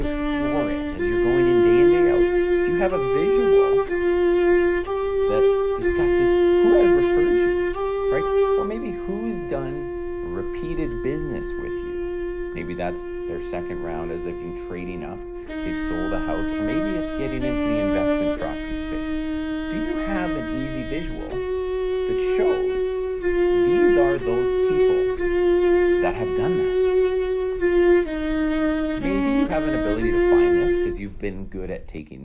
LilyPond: \new Staff \with { instrumentName = "viola" } { \time 4/4 \tempo 4 = 62 d'4 f'2 g'4 | f'4 g'4 f'2 | g'4 f'2.~ | f'1 |
dis'2 d'4 dis'4~ | dis'2 fis'2 | f'4 fis'4 f'4 fis'4~ | fis'8 f'8 dis'4 cis'8 dis'8 f'4 | }